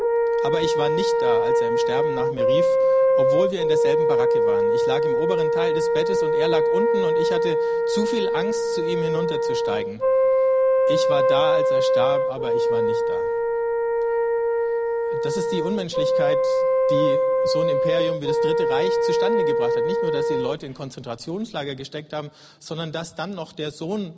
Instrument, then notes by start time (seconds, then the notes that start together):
horn
0.00 A#4
2.36 C5
3.57 A#4
9.99 C5
12.36 A#4
15.92 C5
18.24 A#4